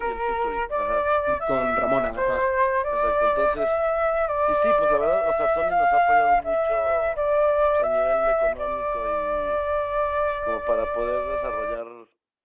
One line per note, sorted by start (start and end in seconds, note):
0.00 0.69 A#4
0.69 1.40 D5
1.40 2.11 E5
2.16 2.83 C5
2.83 3.55 D5
3.56 4.27 E5
4.27 4.99 D5
4.99 5.69 E5
5.69 6.41 F5
6.44 7.15 E5
7.16 7.82 D5
7.82 8.54 E5
8.57 11.78 D5